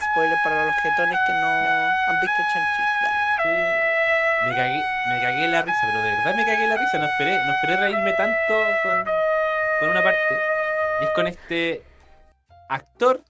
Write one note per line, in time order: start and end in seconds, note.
0.00 1.13 G#5
1.13 2.26 F#5
2.26 3.38 G#5
3.38 4.50 E5
4.50 5.63 F#5
5.66 6.76 G#5
6.76 7.89 F#5
7.91 9.05 E5
9.05 11.32 D#5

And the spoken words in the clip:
spoiler para los jetones que no han visto Shang-Chi. Dale. Sí. Me cagué, me cagué la risa, pero de verdad me cagué la risa. No esperé, no esperé reírme tanto con, con una parte. Y es con este actor